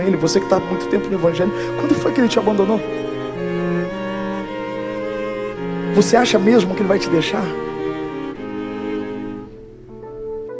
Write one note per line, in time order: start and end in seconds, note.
0.00 1.12 A#2
0.00 1.13 C#4
0.00 1.11 F4
0.00 1.11 A#4
1.11 2.23 A#3
1.11 2.23 F4
1.11 2.78 A#4
1.11 2.24 C#5
2.23 2.79 C4
2.23 3.34 D#4
2.23 3.36 D#5
2.79 3.33 C3
2.79 3.90 G#4
3.33 3.88 F3
3.33 3.88 F4
3.33 4.46 C#5
3.88 4.43 G3
3.88 5.55 D#4
3.88 5.00 A#4
4.46 5.55 G#3
4.46 5.55 C5
5.00 6.67 G#4
5.55 6.11 F3
5.55 6.12 C#4
5.55 8.33 A#4
6.12 6.68 C#3
6.12 6.68 F4
6.68 7.23 A#2
6.68 7.25 C#4
6.68 6.96 G4
6.96 7.24 F4
7.23 8.34 D#3
7.23 7.78 A#3
7.23 8.35 G4
7.78 8.06 D#4
8.09 8.35 C#4
8.35 9.47 G#2
8.35 9.46 C4
8.35 9.48 D#4
8.35 9.46 G#4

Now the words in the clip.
Ele, você que está há muito tempo no Evangelho, quando foi que Ele te abandonou? Você acha mesmo que Ele vai te deixar?